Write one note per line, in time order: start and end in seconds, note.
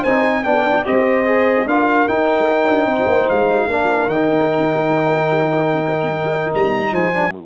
0.00 0.45 C4
0.00 0.44 D#4
0.00 0.41 C5
0.00 0.43 G#5
0.43 0.85 B3
0.43 0.84 D4
0.43 0.86 D5
0.43 0.84 G5
0.84 1.65 C4
0.84 1.24 G4
0.84 1.67 C5
0.84 1.67 D#5
1.25 1.65 G#4
1.65 2.06 D4
1.65 2.08 F4
1.65 2.89 A#4
1.65 2.08 F5
2.08 3.69 D#4
2.08 2.68 D#4
2.08 3.29 G5
2.68 2.85 D4
2.85 3.06 C4
2.85 3.67 C5
3.06 3.26 A#3
3.29 3.67 G#3
3.29 4.09 F5
3.67 4.07 A#3
3.67 4.10 D4
3.67 6.91 A#4
4.07 6.50 D#3
4.07 7.14 D#4
4.07 6.52 G5
6.54 6.91 G3
6.54 6.94 A#5
6.91 7.31 F3
6.91 7.31 C5
6.91 7.31 G#5
7.14 7.31 D4